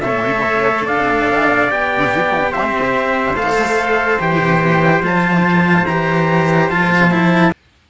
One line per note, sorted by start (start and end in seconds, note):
0.00 1.67 A4
0.00 0.84 C#5
0.00 0.83 E5
0.06 0.88 A3
0.84 1.70 D4
0.84 2.51 D5
0.84 1.70 F5
1.67 2.54 B3
1.67 3.34 G4
1.67 2.52 G5
2.51 3.33 C4
2.51 7.51 C5
2.51 3.36 E5
3.33 4.17 A3
3.33 4.19 A4
3.33 4.19 F5
4.19 5.01 E3
4.19 5.02 G4
4.19 5.04 G5
5.01 5.84 F3
5.01 5.86 F4
5.01 5.86 A5
5.86 6.69 E3
5.86 6.70 G4
5.86 6.69 A#5
6.70 7.52 F3
6.70 7.10 F4
6.70 7.52 A5
7.10 7.52 E4